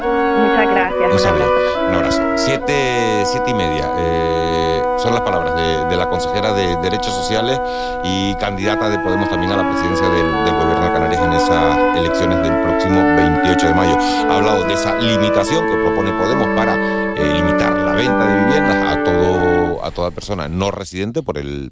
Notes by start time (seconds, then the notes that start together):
0.00 A#3 C#4 C#5 F#5
0.85 B3 F#4 B4 D5
1.74 C#4 E4 E5
2.19 A#4
2.59 B3 D#4 B4 F#5
8.59 E4 G#5
9.03 D#4
9.45 C#4 C#5
9.87 B3
10.30 A3 F#5
11.15 B3 D4 B4
12.03 C#4 E4 E5
12.47 A4
12.86 D4 F#5
13.32 C#4
13.74 B3 B4
14.17 A3
14.59 G#3 E4 E5
15.02 D5
15.45 A3 A4 C#5
16.29 G3
17.16 F#3 D4 D5
18.03 G3 G4 B4
18.88 D3 A4
19.31 F#4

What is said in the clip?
Muchas gracias. Un, abrazo para un abrazo. Siete, siete y media. eh, son las palabras de, de la consejera de Derechos Sociales y candidata de Podemos también a la presidencia del, del Gobierno de Canarias en esas elecciones del próximo 28 de mayo. Ha hablado de esa limitación que propone Podemos para eh, limitar la venta de viviendas a todo a toda persona no residente por el